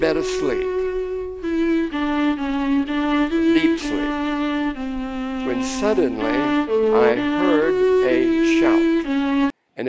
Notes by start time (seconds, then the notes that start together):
0.00 F#4
1.42 E4
1.92 D4
2.37 C#4
2.87 D4
3.30 E4
3.82 D4
4.74 C4
6.19 D4
6.67 A3
7.15 D4
7.62 F#4
8.09 E4
9.04 C#4